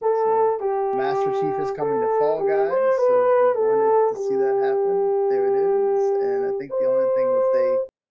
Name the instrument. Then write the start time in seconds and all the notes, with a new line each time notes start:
horn
0.01 A4
0.59 G4
1.77 A4
2.39 G4
2.69 C5
2.98 B4
3.55 A4
4.14 G4
6.69 C5